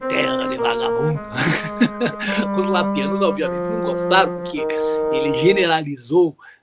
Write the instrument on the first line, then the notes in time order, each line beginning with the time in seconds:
bassoon
0.01 C4
0.57 A#3
1.14 G#3
2.26 G3
3.41 F3
4.55 D#3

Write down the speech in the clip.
terra de vagabundo. Os lapianos, obviamente, não gostaram, porque ele generalizou.